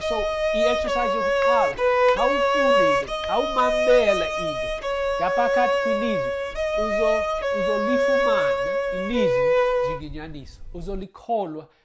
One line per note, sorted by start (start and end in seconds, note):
0.00 0.87 D#5
0.87 1.74 C#5
1.77 2.17 B4
2.17 3.04 C#5
3.07 4.81 D#5
4.81 6.55 C#5
6.55 7.42 D#5
7.42 9.13 C#5
9.13 10.00 B4